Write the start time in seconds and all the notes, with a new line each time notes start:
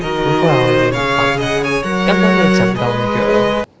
0.00 D#3 F#4 A#4 D#5
0.47 C5
0.91 C#3 G#4 C#5 F5
1.37 D#5 F#5
1.62 C#5 G#5
1.83 F#3 A#4 F#5
2.75 G#3 G#4 B4 D#5